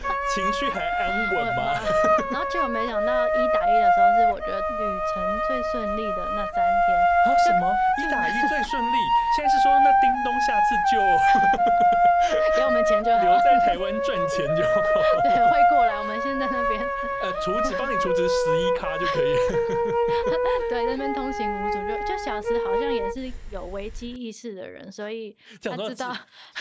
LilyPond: \new Staff \with { instrumentName = "flute" } { \time 4/4 \tempo 4 = 83 cis''4 f''4. dis''8 cis''4 | dis''4 f''4 dis''2~ | dis''4 f''4. fis''8 gis''4 | ais''4 g''4 gis''4 g''4 |
f''4 dis''4 f''4 cis''4 | dis''4 f''4 cis''2 | dis''8 cis''8 b'4 cis''8 b'8 ais'4 | b'8 ais'8 gis'2 ais'4 | }